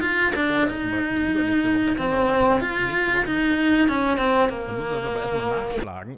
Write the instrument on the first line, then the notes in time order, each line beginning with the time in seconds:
cello
0.00 F4
0.35 D4
0.67 D#4
1.97 C4
2.60 F4
3.26 D#4
3.88 C#4
4.17 C4
4.49 A#3